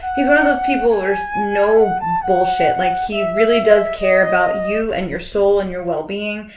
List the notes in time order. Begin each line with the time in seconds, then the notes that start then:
0.00 F#5
0.90 G#5
1.77 F#5
2.00 A5
2.21 F#5
3.11 E5
3.97 D#5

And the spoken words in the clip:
he's one of those people there's no bullshit. Like he really does care about you and your soul and your well being.